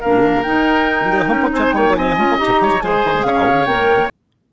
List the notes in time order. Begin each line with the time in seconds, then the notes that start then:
0.00 A#3 D4 A#4 F5
0.42 D#4 G5
1.29 C#4
1.51 C4 C5 G#5
1.71 A#3 C#5 G5
1.94 C4 D#5 G#5
2.16 C#4 F4
2.37 D#4 G4 A#5
2.62 C#5
2.80 G#3 G#4 C5 G#5
3.04 D#4
3.13 G#3
3.23 C#4 C#5 F5
3.65 A#3 A#4 G5